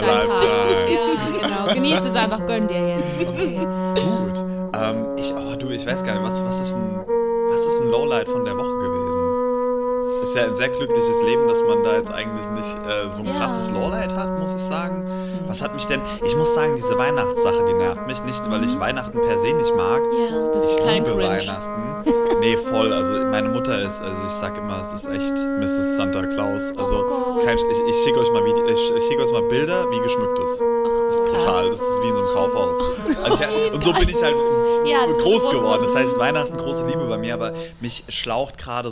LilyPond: \new Staff \with { instrumentName = "bassoon" } { \time 4/4 \tempo 4 = 51 ais4 gis8 fis8 f4 fis4 | cis4 fis4 ais4 b4~ | b4~ b16 ais4 gis4 fis8.~ | fis4~ fis16 gis8 ais8 b8 ais8 gis8.~ |
gis16 ais4 dis4 gis8 ais8 c'8.~ | c'16 gis4 cis'4. b8 ais8.~ | ais4~ ais16 b8. ais4 b4 | gis4 ais4 b4 e4 | }